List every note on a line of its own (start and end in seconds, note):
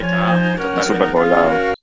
0.00 0.58 F3
0.00 0.28 F4
0.00 0.29 C#5
0.00 0.57 G#5
0.29 0.58 D#4
0.29 0.58 C5
0.57 1.17 A#3
0.57 0.87 C#4
0.57 1.17 A#4
0.57 1.16 F#5
0.88 1.16 D#4
1.16 1.74 C#4
1.16 1.46 F4
1.16 1.47 G#4
1.16 1.74 F5
1.47 1.74 F#4
1.47 1.74 A#4